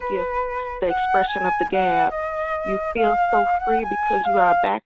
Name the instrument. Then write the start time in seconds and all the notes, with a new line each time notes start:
flute
0.00 B4
0.87 F#5
1.27 G#5
1.72 F#5
2.10 D#5
2.96 F5
3.59 F#5
3.82 G#5
4.24 F5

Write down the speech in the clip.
gift, the expression of the gab. You feel so free because you are back